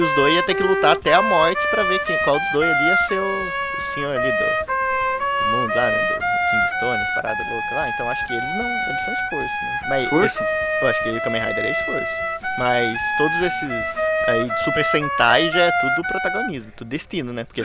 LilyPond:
\new Staff \with { instrumentName = "trumpet" } { \time 4/4 \tempo 4 = 116 c''4 g'4 c''4 d''4 | dis''8 g''8 f''4 cis''2 | dis''4 c''4 cis''4 dis''4 | f''4 fis''4 gis''2 |
fis''2 gis''4 fis''4 | dis''4. e''2~ e''8 | fis''4 gis''4 fis''8 e''8 dis''4 | e''4 cis''8 dis''8 f''4 fis''4 | }